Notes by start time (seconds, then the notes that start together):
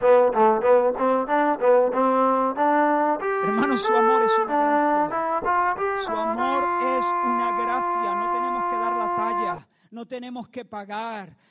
0.01 B3
0.33 A3
0.61 B3
0.97 C4
1.27 D4
1.60 B3
1.93 C4
2.55 D4
3.20 G4
3.83 A4
4.47 D4
5.10 E4
5.44 F4
5.76 G4
6.06 E4
6.38 F4